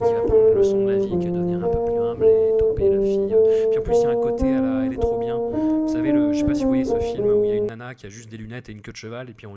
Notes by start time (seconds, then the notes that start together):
0.01 A#3
0.29 A3
0.54 G3
1.10 F3
1.61 A#3
2.19 A3
2.79 G3
3.29 A3
3.88 A#3
4.39 C4
4.97 A#3
5.52 D#4
6.05 D4
6.59 C4
6.88 A#3
7.17 G#3